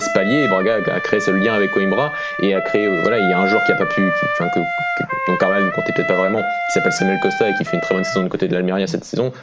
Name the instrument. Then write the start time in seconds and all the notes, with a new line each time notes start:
trumpet
0.00 E5
0.59 D5
2.54 E5
3.16 F5
3.80 D5
4.41 F5
5.08 C5
5.39 D5
5.71 E5
6.37 F5
6.98 G5
7.65 E5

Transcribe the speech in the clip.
se pallier. Et Braga a créé ce lien avec Coimbra et a créé, euh, voilà, il y a un joueur qui a pas pu, qui, enfin, que, donc Carvalho ne comptait peut-être pas vraiment, qui s'appelle Samuel Costa et qui fait une très bonne saison du côté de l'Almeria cette saison.